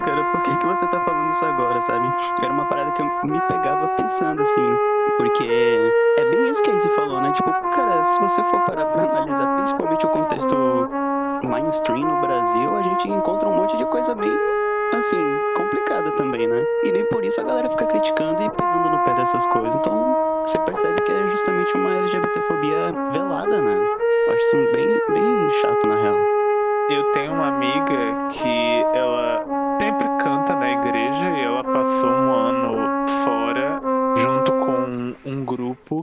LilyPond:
\new Staff \with { instrumentName = "trombone" } { \time 4/4 \tempo 4 = 55 f'2. fis'4 | gis'4 ais'4 gis'8 fis'8 f'4 | dis'8 cis'8 dis'8 c'8 cis'8 dis'8 f'4 | dis'4 gis'2 ais'4 |
dis'4 f'4 dis'4 gis'4~ | gis'4 cis'8 gis'8 ais'4 gis'4~ | gis'4 cis'4 dis'4 cis'4~ | cis'4 c'4 cis'4 c'4 | }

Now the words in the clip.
cara. Por que, que você tá falando isso agora, sabe? Era uma parada que eu me pegava pensando, assim. Porque é bem isso que a Izzy falou, né? Tipo, cara, se você for parar pra analisar principalmente o contexto mainstream no Brasil, a gente encontra um monte de coisa bem assim, complicada também, né? E nem por isso a galera fica criticando e pegando no pé dessas coisas. Então, você percebe que é justamente uma LGBTfobia velada, né? Eu acho isso bem, bem chato, na real. Eu tenho uma amiga que ela sempre canta na igreja e ela passou um ano fora junto com um grupo